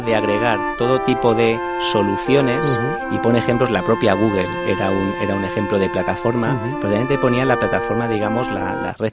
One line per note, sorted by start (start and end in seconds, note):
0.00 0.75 F4
0.00 1.11 D5
0.00 0.75 A5
0.06 0.76 D4
0.76 1.50 E4
0.76 1.50 G4
0.76 1.51 G5
1.14 2.25 C5
1.50 2.24 F4
1.50 3.00 F4
1.50 2.24 A5
2.24 2.98 A#3
2.24 2.99 D5
2.24 3.72 G5
2.98 3.72 C4
2.98 3.74 E4
2.98 6.69 C5
3.72 5.94 F3
3.72 8.17 F4
3.72 7.42 A5
5.94 6.31 F4
6.31 6.68 E4
6.69 7.06 D4
6.69 8.19 D5
7.06 7.43 C4
7.43 8.17 A#3
7.43 8.90 G5
8.17 8.90 C4
8.17 8.90 E4
8.17 8.56 C5
8.57 8.90 A#4